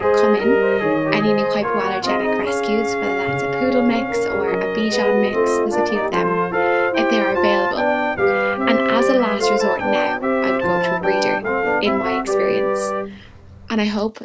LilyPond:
<<
  \new Staff \with { instrumentName = "trumpet" } { \time 4/4 \tempo 4 = 147 dis''1 | cis''4 dis''4 f''2~ | f''2. dis''4~ | dis''2 d''4 c''4 |
f''4 g''4 a''4 g''4 | f''4 e''4 d''8 e''8 f''8 a''8 | g''4 e''4 a''4 g''4 | f''4 e''4 d''2 | }
  \new Staff \with { instrumentName = "horn" } { \time 4/4 c''4 ais'8 c''8 cis''4 c''4 | ais'4 gis'2.~ | gis'2 ais'2 | gis'8 fis'8 f'4. g'8 a'4 |
c''2. d''4 | b'4 c''4. b'8 c''4 | d''4 c''2 b'4 | a'4 g'8 a'8 b'2 | }
  \new Staff \with { instrumentName = "trombone" } { \time 4/4 gis'4 ais'4 gis'8 g'8 gis'4 | f'8 fis'8 f'8 dis'8 cis'2~ | cis'1 | b4 c'4 d'8 dis'8 f'4 |
a'4 g'4 f'4 d'4 | g'2. f'8 e'8 | d'4 g'4 f'8 e'8 d'4 | c'8 d'8 e'8 fis'8 g'2 | }
  \new Staff \with { instrumentName = "tuba" } { \time 4/4 gis4 g4 dis4 gis4 | ais4 c'4 cis'2 | cis4 cis'8 c'8 ais8 gis8 fis4 | gis4 a4 ais4 f4 |
f'4 e'4 f'4 b4 | g4 c'4 g4 a4 | b4 c'4 f4 g4 | a8 b8 c'4 g2 | }
>>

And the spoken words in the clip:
have come in, any new hypoallergenic rescues, whether that's a poodle mix or a Bichon mix, there's a few of them, if they are available. And as a last resort, now I would go to a breeder, in my experience. And I hope